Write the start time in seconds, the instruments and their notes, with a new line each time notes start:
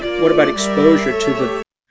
0.00 cello A#3, viola F4, violin D5
0.30 cello A3
0.54 cello G3, viola A#4, violin E5
1.09 cello A3, viola A4, violin C#5
1.38 viola G4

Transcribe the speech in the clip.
What about exposure to the